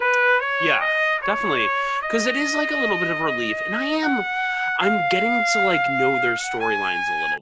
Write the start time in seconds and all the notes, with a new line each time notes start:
0.00 B4
0.40 C#5
0.79 D#5
1.21 C#5
2.01 D#5
4.01 F#5
4.80 F5
6.39 F#5
6.59 G#5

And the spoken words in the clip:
Yeah, definitely. Because it is like a little bit of relief. And I am, I'm getting to like know their storylines a little